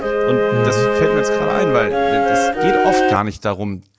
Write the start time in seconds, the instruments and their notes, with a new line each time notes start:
0.00 cello G#3, horn G#4, clarinet C5, flute D#5
1.90 cello C#4, clarinet C#5, flute F5
2.22 clarinet C5
2.53 cello D#4, horn F#4, clarinet A#4, flute F#5
2.87 clarinet C5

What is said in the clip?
Und mhm. das fällt mir jetzt gerade ein, weil es geht oft gar nicht darum,